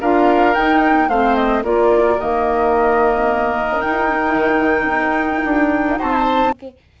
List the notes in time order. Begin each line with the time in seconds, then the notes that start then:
0.00 D4 F4 A#4 F5
0.54 D#4 G5
1.08 A3 C4 C5 F5
1.35 D#5
1.63 A#3 F4 A#4 D5
2.18 D#3 A#3 D#5
3.80 D#4 G5
4.35 D#3
4.87 D#4
5.44 D4
5.98 C4 C5 A5